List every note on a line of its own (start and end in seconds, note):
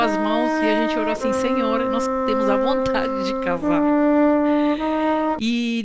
0.00 1.18 D#4
1.19 3.59 C4
3.60 4.78 D4
4.78 5.38 D#4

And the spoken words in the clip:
as mãos e a gente orou assim, Senhor, nós temos a vontade de casar. E